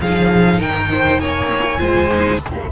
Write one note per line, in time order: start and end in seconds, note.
0.00 0.60 F3
0.00 1.78 D#4
0.00 0.58 G#4
0.00 0.60 F5
0.58 1.19 D#3
0.58 0.88 A#4
0.58 1.20 G5
0.91 1.21 C5
1.19 1.79 A#3
1.19 1.80 C#5
1.19 2.39 G#5
1.78 2.39 G#3
1.78 2.08 F4
1.78 2.39 C5
2.12 2.39 D#4